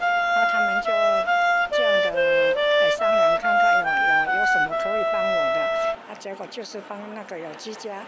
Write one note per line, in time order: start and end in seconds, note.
0.00 0.83 F5
0.83 1.25 E5
1.25 1.68 F5
1.70 2.13 D5
2.13 2.55 C5
2.55 2.97 D5
2.98 3.40 E5
3.41 3.83 F5
3.83 4.26 G5
4.26 4.68 F#5
4.69 5.95 E5